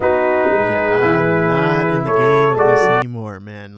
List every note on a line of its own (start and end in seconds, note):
0.00 0.49 B3
0.00 1.01 D#4
0.00 0.51 F#4
0.00 2.04 B4
0.50 1.01 G#3
0.50 2.04 G#4
1.01 2.04 E3
1.01 2.53 E4
2.04 2.54 A3
2.04 3.02 A4
2.04 2.56 C#5
2.54 2.80 G#3
2.54 3.02 F#4
2.54 3.02 D5
2.80 3.02 F#3